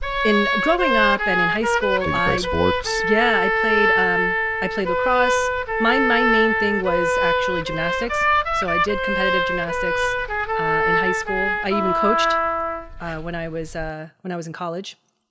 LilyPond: \new Staff \with { instrumentName = "oboe" } { \time 4/4 \tempo 4 = 149 cis''2 c''4 gis'4 | ais'8 b'8 cis''4 b'4 a'4~ | a'1 | b'2 a'2~ |
a'4 b'2 c''4 | d''4 e''8 d''8 c''2 | b'4. gis'8 a'2 | gis'4 e'2. | }